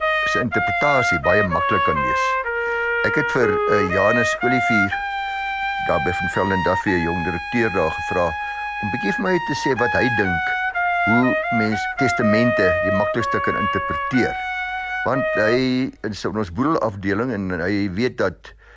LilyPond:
\new Staff \with { instrumentName = "trumpet" } { \time 4/4 \tempo 4 = 123 dis''4 f''4. dis''8 cis''4 | c''4 ais'2 gis'4 | dis''4 f''4 g''2~ | g''4 ais''4 gis''2~ |
gis''2. ais''4 | gis''4 fis''4 f''4 dis''8 f''8 | fis''8 f''8 dis''2 cis''4~ | cis''4 fis''2 dis''4 | }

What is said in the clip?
se interpretasie baie maklik kan wees. Ek het vir uh, Janus Olivier daar by van Velden Duffy 'n jong direkteur daar gevra om bietjie vir my te sê wat hy dink hoe mens testamente die maklikste kan interpreteer. Want hy in ons boedelafdeling en hy weet dat